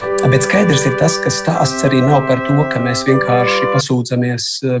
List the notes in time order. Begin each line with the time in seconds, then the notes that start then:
0.00 G3 G4 B4 D5
1.53 C4 C5 E5
3.07 G3 B4 D5
3.45 F4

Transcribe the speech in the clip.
Bet skaidrs ir tas, ka stāsts arī nav par to, ka mēs vienkārši pasūdzamies uh,